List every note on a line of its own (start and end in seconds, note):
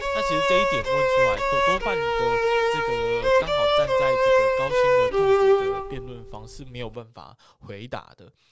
0.00 0.83 C#5
0.84 1.36 C5
1.37 1.79 C#5
1.80 3.22 A#4
3.22 3.43 C5
3.47 3.87 D5
3.87 4.69 C5
4.69 5.11 B4
5.11 5.94 G4